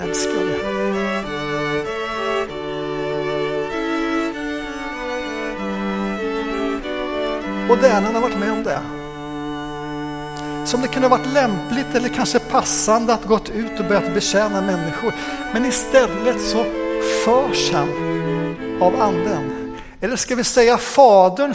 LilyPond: <<
  \new Staff \with { instrumentName = "violin" } { \time 4/4 \tempo 4 = 97 d''4. e''8 fis''4 e''4 | d''2 e''4 fis''4~ | fis''4 e''2 d''4 | e''2 fis''2~ |
fis''1~ | fis''2 e''4 fis''4~ | fis''2 e''8 d''8 c''4 | b'2 a'2 | }
  \new Staff \with { instrumentName = "violin" } { \time 4/4 a'4 b'8 cis''8 d''4 cis''4 | a'1 | b'2 a'8 g'8 fis'4 | b'4 a'2.~ |
a'1~ | a'1~ | a'4 b'2 a'4~ | a'4 gis'4 e'2 | }
  \new Staff \with { instrumentName = "viola" } { \time 4/4 fis'4 g'4 a'4. g'8 | fis'2 e'4 d'4~ | d'2 cis'4 d'4~ | d'4 cis'4 d'2~ |
d'1~ | d'2 cis'4 d'4~ | d'2 e'2 | f'4 e'8 d'8 c'2 | }
  \new Staff \with { instrumentName = "cello" } { \time 4/4 d'4 g4 d4 a4 | d2 cis'4 d'8 cis'8 | b8 a8 g4 a4 b8 a8 | g4 a4 d2~ |
d1~ | d2 a4 d'4~ | d'8 cis'8 b8 a8 gis4 a4 | d4 e4 a,2 | }
>>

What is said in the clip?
älskade. Och det är när han har varit med om det som det kunde ha varit lämpligt eller kanske passande att gått ut och börjat betjäna människor. Men istället så förs han av anden. Eller ska vi säga Fadern